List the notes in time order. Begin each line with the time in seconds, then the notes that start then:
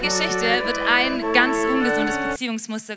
0.00 F#3 F#4 A4 D5
0.58 G#3 E4 B4
1.20 A3 A4 C#5
1.78 D3 D4 F#5
2.07 C#4